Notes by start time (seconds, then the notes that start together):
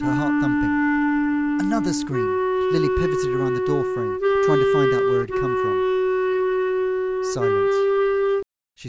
0.00 D4
2.10 F#4
4.20 G4
5.28 F#4
7.37 G4